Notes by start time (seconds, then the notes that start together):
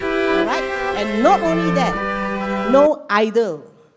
0.00 E4 G4 B4
0.26 D4
0.45 C4 G4 C5 E5
0.72 B3
0.96 A3 A4
1.20 G3
1.44 F3 D5
1.91 G3 G4 B4
2.39 E5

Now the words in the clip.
All right? And not only that, no idol